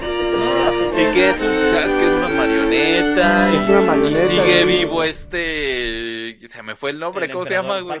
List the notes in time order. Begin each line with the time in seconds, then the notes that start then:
0.00 A#3 F4 D5 A#5
0.91 A3 D#4 C5 A5
1.13 A#3 D4 A#4 G5
1.35 C4 D#4 A4 F#5
1.80 B3 D4 G4 G5
2.26 C#4 E4 A4
2.75 D4 F#5
2.98 D4
3.18 G3 B4 E5
3.64 A3 C#4 A4
3.90 G4
4.10 D3 A3 F#4 D5